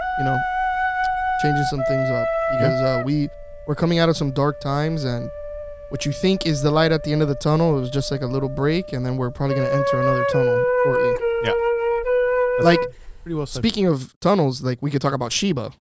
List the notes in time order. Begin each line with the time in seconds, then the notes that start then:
0.00 F#5
1.76 E5
3.02 D5
9.46 C#5
10.32 B4
11.20 A#4
12.04 B4